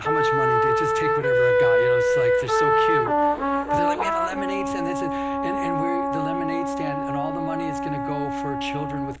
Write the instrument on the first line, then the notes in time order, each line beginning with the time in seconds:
trombone
0.04 A4
1.22 B4
2.47 A4
3.06 D4
3.39 C#4
3.66 D4
4.01 E4
4.31 C#4